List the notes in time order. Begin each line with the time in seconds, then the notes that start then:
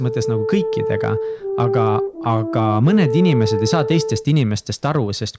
0.00 A4
1.40 G4
2.13 E4
2.84 A4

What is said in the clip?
mõttes nagu kõikidega, aga, aga mõned inimesed ei saa teistest inimestest aru, sest